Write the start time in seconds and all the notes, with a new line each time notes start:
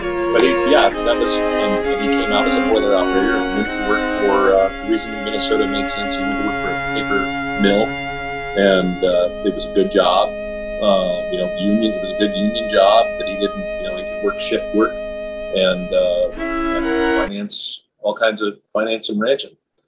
0.00 A#3 F4 A#4 C#5
0.91 C4 D#4 G#4 D#5
1.84 C#4 F5
2.29 C4
2.73 A#3 C#4 F#4 F#5
3.62 C4 D#4 G#4
4.54 C#4 F5
6.37 C#3
9.09 G#3 C4 D#5
16.37 C#4 E4 E5
16.82 A#4 F#5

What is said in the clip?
but he, yeah, that was, and and he came out as a boiler operator and went to work for uh, the reason that Minnesota made sense. He went to work for a paper mill, and uh, it was a good job. Uh, you know, union. It was a good union job that he didn't. You know, he could work shift work, and uh, and finance all kinds of finance and ranching,